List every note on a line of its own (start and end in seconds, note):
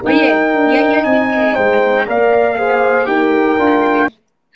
0.00 2.06 D#4
0.00 0.53 D#4
0.00 1.02 A#4
0.00 1.04 G5
0.53 1.04 D4
1.04 1.56 C4
1.04 1.53 D#5
1.04 1.54 G#5
1.53 2.07 G#3
1.53 2.04 C5
1.53 2.06 G5
2.06 3.06 A#3
2.06 2.57 A#4
2.06 2.57 D5
2.06 3.06 F5
2.57 3.04 G#4
2.57 3.08 C5
3.04 3.57 D#4
3.04 3.55 G4
3.04 4.08 A#4
3.04 4.08 G5
3.58 4.08 D4
3.58 4.08 F4